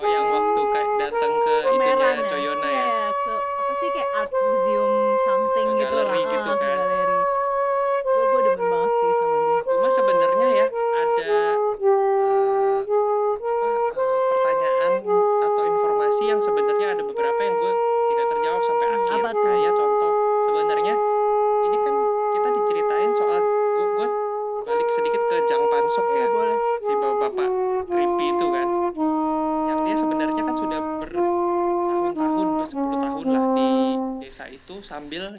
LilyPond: \new Staff \with { instrumentName = "saxophone" } { \time 4/4 \tempo 4 = 56 gis'4 ais'8 c''8 cis''2 | c''2 cis''4. c''8 | ais'4 c''4 ais'8 gis'8 g'4 | gis'8 ais'8 c''4 gis'2 |
ais'2 gis'2~ | gis'2. ais'4~ | ais'4 gis'8 fis'8 f'4 dis'4~ | dis'4 f'4 dis'8 cis'8 c'4 | }